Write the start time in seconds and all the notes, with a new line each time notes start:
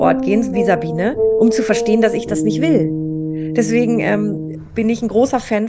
0.00 C4
0.53 A#3
1.15 A3
1.69 A#3
2.26 D#3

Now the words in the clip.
Ort gehen, wie Sabine, um zu verstehen, dass ich das nicht will. Deswegen ähm, bin ich ein großer Fan